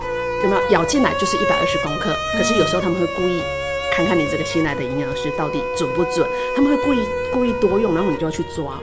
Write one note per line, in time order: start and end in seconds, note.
0.01 0.94 B4
0.94 1.86 C#5
1.86 2.79 D#5
2.79 4.67 C#5
4.67 8.19 B4